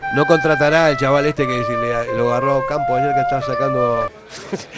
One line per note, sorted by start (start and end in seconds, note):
0.01 0.67 G5
0.67 1.35 E5
1.36 2.04 D5
2.05 2.74 C5
2.75 3.40 F5
3.40 4.08 D5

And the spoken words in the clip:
No contratará al chaval este que si le, lo agarró a Campo ayer que estaba sacando.